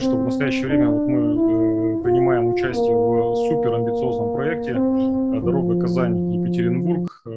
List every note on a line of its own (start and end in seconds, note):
0.00 0.67 C4
0.69 1.35 D4
1.35 2.03 E4
2.04 2.71 F4
2.72 4.73 A#3
4.73 5.41 C4
5.42 7.08 F3